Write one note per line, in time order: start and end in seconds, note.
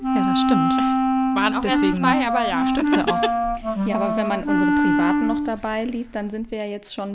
0.00 1.65 C4
1.67 1.95 D4
1.97 2.23 C4
2.23 2.51 A#3
2.51 2.78 C4
2.79 3.04 D4
3.04 3.59 A#3
3.61 3.75 A3
3.75 3.87 G3
3.87 4.42 A3
4.43 5.53 D4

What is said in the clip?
Ja, das stimmt. Waren auch Deswegen- erst zwei, aber ja. Stimmt ja auch. Ja, aber wenn man unsere privaten noch dabei liest, dann sind wir ja jetzt schon